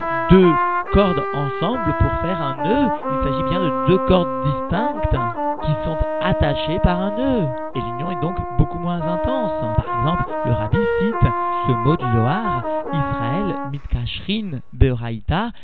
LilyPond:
\new Staff \with { instrumentName = "trombone" } { \time 4/4 \tempo 4 = 140 e'4 f'4 g'2 | e'2 d'4 c'4~ | c'2. d'8 dis'8 | f'8 d'8 dis'2.~ |
dis'2 f'2~ | f'4 dis'2 f'4 | dis'4 ais'4 f'2 | fis'4 f'8 dis'8 cis'2 | }